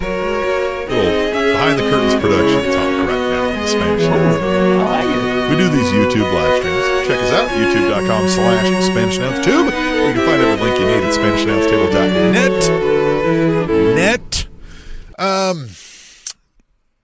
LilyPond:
<<
  \new Staff \with { instrumentName = "violin" } { \time 4/4 \tempo 4 = 136 cis''2 dis''4 e''4 | dis''4 cis''2 dis''4~ | dis''4 cis''2 dis''4~ | dis''4 b'4 dis''4 fis''4 |
gis''2 ais''2~ | ais''4 fis''2 e''4 | dis''4 e''4 cis''4 d''4 | cis''4 b'2 a'4 | }
  \new Staff \with { instrumentName = "violin" } { \time 4/4 ais'2 gis'2~ | gis'8 fis'8 e'4 fis'2 | gis'2 fis'2~ | fis'2 b'4 cis''4 |
dis''4 cis''2.~ | cis''2 b'8 a'8 g'8 a'8 | b'2 a'4. gis'8 | a'2~ a'8 gis'8 e'4 | }
  \new Staff \with { instrumentName = "viola" } { \time 4/4 fis'2 dis'4 cis'4 | c'4 gis4 cis'4 b4~ | b2 ais4 b4~ | b2 fis'2~ |
fis'4 f'4 fis'2~ | fis'4 cis'4 dis'4 e'4 | fis'4 e'2 d'8 e'8 | fis'2 e'8. d'16 cis'4 | }
  \new Staff \with { instrumentName = "cello" } { \time 4/4 fis8 gis8 ais4 c'4 cis'4 | gis4 cis4 ais4 b4 | gis4 e4 fis4 b,4~ | b,2 b4 ais4 |
b4 cis'4 fis2~ | fis4 ais4 b4 c'4 | b8 a8 gis4 a8 gis8 fis4~ | fis8 e8 d4 e4 a,4 | }
>>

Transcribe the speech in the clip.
Little behind the curtains production talk right now on the Spanish announce Ooh, table. I like it. We do these YouTube live streams. Check us out, youtube.com slash Spanish Announce Tube, or you can find every link you need at SpanishAnnounceTable.net. Net. Um,